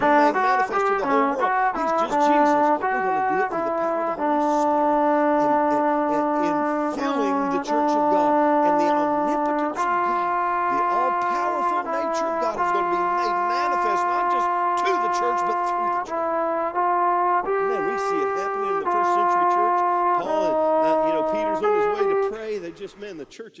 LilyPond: \new Staff \with { instrumentName = "trombone" } { \time 4/4 \tempo 4 = 86 d'8 fis'8 g'8 cis'8 fis'8 e'8 d'4 | fis'4 e'4 d'2~ | d'2 cis'4 d'4~ | d'2 f'2~ |
f'4 e'4 f'2~ | f'2. e'4 | f'4 g'2 f'4~ | f'4 dis'2 gis'8 g'8 | }